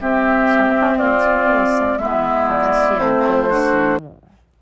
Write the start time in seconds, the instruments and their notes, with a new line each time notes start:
0.00 clarinet C4, bassoon C4, oboe G4, flute E5
0.97 oboe F4, flute D5
1.97 bassoon G#3, clarinet B3, oboe E4, flute E5
2.49 flute D5
2.96 bassoon A3, clarinet C4, flute C5
3.49 clarinet D4, oboe F#4